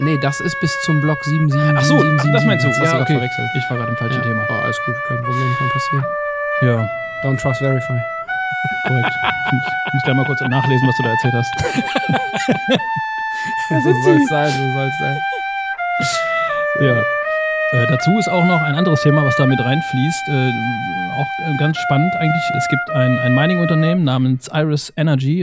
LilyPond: \new Staff \with { instrumentName = "trumpet" } { \time 4/4 \tempo 4 = 80 cis''2 d''4 e''4 | fis''4 d''2 cis''4 | d''4 e''2 fis''4~ | fis''2 a''4 g''4~ |
g''4 a''2 g''4~ | g''4 f''8 e''8 d''4 dis''4 | f''4 d''4 g''2~ | g''4 f''4. dis''4. | }